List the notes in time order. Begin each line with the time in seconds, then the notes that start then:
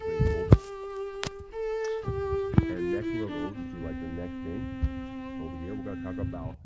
0.00 A4
0.49 G4
1.52 A4
2.02 G4
2.54 E4
2.77 F4
3.02 E4
3.27 D4
3.53 C4